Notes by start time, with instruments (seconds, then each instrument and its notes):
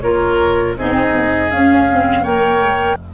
0.00 bassoon A#3, clarinet F4, oboe A#4, flute C#5
0.75 bassoon C4, clarinet D#4, oboe G#4, flute D#5
1.50 bassoon C#4, clarinet C#4, flute F5
1.88 clarinet C4
2.22 bassoon A#3, clarinet A#4, oboe C#5, flute G5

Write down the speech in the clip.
Éramos unos ocho niños,